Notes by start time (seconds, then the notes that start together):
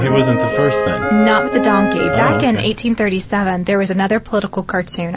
0.00 C4 D#4 G#4 D#5
0.26 A#4
0.49 G#3 C5
0.56 G#4
1.00 C#4 C#5 F5
1.49 C4 D#5 G#5
1.97 C#4 C#5 F5